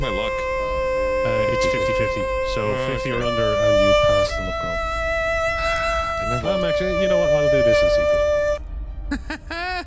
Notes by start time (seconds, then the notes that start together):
0.00 C5
3.20 D5
4.29 E5
6.44 D5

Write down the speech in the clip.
my luck? Uh, it's 50 50. So Oh, 50 or okay. under, and you pass the luck roll. I never. Um, actually, you know what? I'll do this in secret.